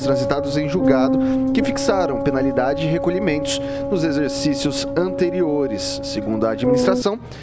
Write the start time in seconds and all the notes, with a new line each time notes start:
0.00 C#4
0.78 C4
1.57 C#4
6.62 B3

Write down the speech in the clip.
transitadas em julgado que fixaram penalidade e recolhimentos nos exercícios anteriores. Segundo a administração,